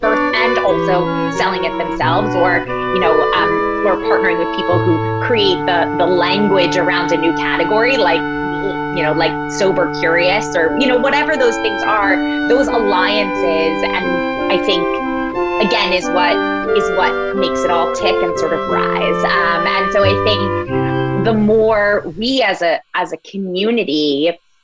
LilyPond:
<<
  \new Staff \with { instrumentName = "oboe" } { \time 4/4 \tempo 4 = 90 d''4 cis''2 b'4 | d''2 cis''2 | fis''1~ | fis''1~ |
fis''4 g''4 fis''4 g''4~ | g''2. a''4 | g''4 f''4 e''4 f''8 e''8~ | e''8 d''2~ d''8 c''4 | }
  \new Staff \with { instrumentName = "saxophone" } { \time 4/4 cis''8 b'4. ais'4 fis'4 | b'2 a'2~ | a'1~ | a'1~ |
a'2. b'4~ | b'4 c''2. | d''2 c''2~ | c''2 b'4 g'4 | }
  \new Staff \with { instrumentName = "clarinet" } { \time 4/4 d'8 fis'8 g'8 cis'8 fis'8 e'8 d'4 | fis'4 e'2. | d'1~ | d'1~ |
d'4 e'4 d'2~ | d'4 e'8 f'8 g'8 e'8 f'4 | d'4 g'2 f'8 g'8 | a'4 g'4. f'8 e'4 | }
  \new Staff \with { instrumentName = "tuba" } { \time 4/4 b4 e4 fis4 b,4 | b8 a8 gis4 a4 a,4 | d1~ | d1 |
d'4 cis'4 d'4 b4 | g4 c'8 d'8 e'8 c'8 f'4 | b8 g8 a8 b8 c'8 b8 a8 g8 | f4 g4 g,4 c4 | }
>>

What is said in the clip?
Birth and also selling it themselves, or you know, um, or partnering with people who create the the language around a new category, like you know, like sober curious, or you know, whatever those things are. Those alliances, and I think again is what is what makes it all tick and sort of rise. Um, and so I think the more we as a as a community